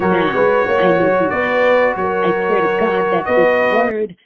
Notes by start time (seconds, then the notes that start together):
0.00 F#3 F#4 A#4 C#5
0.33 G#3 B4
0.66 A#3 C#5
1.01 F#3
1.29 B3 B4 D5
1.96 F#3 A#4 C#5
3.25 B3 B4 D#5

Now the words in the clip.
now I know who I am. I pray to God that this word